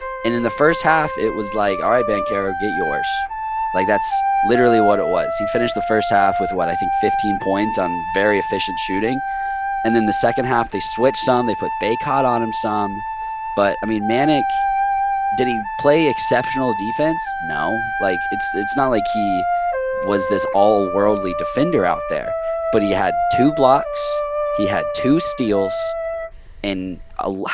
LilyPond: \new Staff \with { instrumentName = "flute" } { \time 4/4 \tempo 4 = 73 c''2 d''4 g''4 | a''4 g''8 f''8 e''4 f''4 | g''4 a''2 g''4~ | g''4 a''2.~ |
a''4 g''2 a''4~ | a''4 g''2 f''4 | c''4 d''2 e''4 | f''8 e''8 d''2 e''4 | }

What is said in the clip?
And in the first half, it was like, all right, Banchero, get yours. Like that's literally what it was. He finished the first half with what I think 15 points on very efficient shooting. And then the second half, they switched some, they put Bacot on him some. But I mean, Manek, did he play exceptional defense? No. Like it's it's not like he was this all worldly defender out there, but he had two blocks, he had two steals, and a,